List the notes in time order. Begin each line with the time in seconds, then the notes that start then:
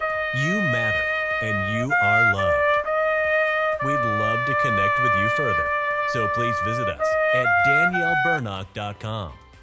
0.00 D#5
1.89 F5
2.37 D5
2.85 D#5
3.78 D5
6.98 D#5
7.43 F5
7.92 F#5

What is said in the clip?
You matter, and you are loved. We'd love to connect with you further, so please visit us at daniellebernock.com